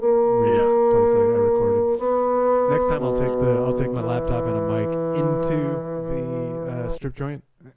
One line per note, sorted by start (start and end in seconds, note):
0.00 1.98 A#3
1.98 2.96 B3
2.96 3.96 B2
3.96 6.96 E3